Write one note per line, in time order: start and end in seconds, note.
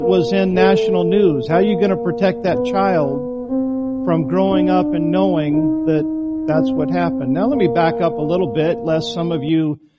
0.00 0.50 A#3
0.53 1.49 A3
1.49 2.49 A#3
2.50 3.49 B3
3.49 4.49 C4
4.50 5.50 D4
5.53 6.51 D#4
6.51 7.51 C4
7.52 9.49 A#3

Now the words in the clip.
was in national news. How are you going to protect that child from growing up and knowing that that's what happened? Now let me back up a little bit lest some of you